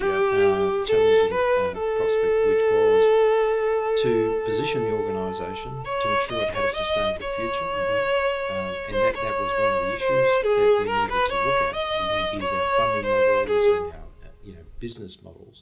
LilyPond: \new Staff \with { instrumentName = "violin" } { \time 4/4 \tempo 4 = 138 g'2 a'4 b'4 | a'1~ | a'1~ | a'4. cis''4 dis''8 cis''8 dis''8~ |
dis''8 cis''2.~ cis''8~ | cis''8 c''8 cis''2 c''4 | gis'4 ais'8 b'8 cis''4 dis''4~ | dis''8 cis''4. c''4 gis'4 | }